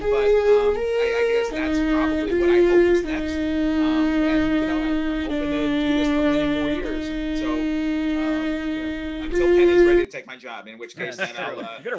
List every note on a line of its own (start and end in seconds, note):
0.00 0.76 G#4
0.76 1.51 A#4
1.51 2.27 D#4
2.30 3.04 F4
3.04 5.29 D#4
5.29 6.81 D4
6.84 9.30 D#4
9.31 10.05 F4